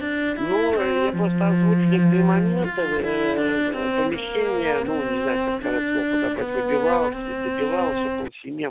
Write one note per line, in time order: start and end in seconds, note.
0.00 0.36 D4
0.36 0.73 E4
0.75 1.13 C4
1.13 2.63 F3
2.64 3.02 F4
3.03 3.36 E4
3.36 3.73 D4
3.73 4.11 C4
4.14 4.86 A#3
4.86 5.61 C4
5.61 6.36 D4
6.39 7.12 B3
7.12 8.25 C4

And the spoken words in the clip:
Ну, я просто озвучу некоторые моменты. Э, помещение, ну, не знаю, как сказать слово подобрать, выбивалось или добивалось около семи, а